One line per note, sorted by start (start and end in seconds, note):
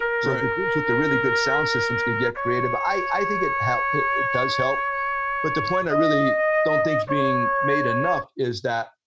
0.00 2.34 A#4
2.35 5.88 C#5
5.89 7.06 D#5
7.07 8.24 C#5